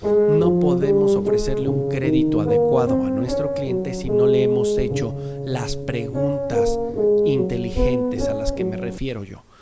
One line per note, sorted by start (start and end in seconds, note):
0.03 0.42 G#3
0.42 0.81 F3
0.81 1.21 G3
1.25 1.66 G#3
1.66 2.02 C#3
2.02 2.43 D#3
2.45 2.86 A#3
2.86 3.27 C4
3.27 3.66 C#4
3.66 4.07 F#3
4.07 4.89 G#3
4.90 6.12 C#3
6.13 6.52 C#4
6.52 6.93 A#3
6.96 7.36 G#3
7.36 7.76 F#3
7.76 8.16 B3
8.18 8.57 C#4
8.57 8.98 F#3